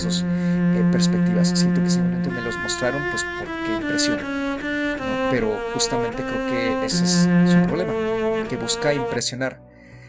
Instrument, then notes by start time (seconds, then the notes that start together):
cello
0.00 F3
2.29 F4
3.45 E4
3.81 D4
4.21 C#4
4.61 D4
4.98 C4
5.38 A#3
6.13 C4
6.92 F3
7.69 A3
8.45 A#3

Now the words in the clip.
dos eh, perspectivas. Siento que simplemente me los mostraron pues porque impresiona. ¿no? Pero justamente creo que ese es su problema, que busca impresionar.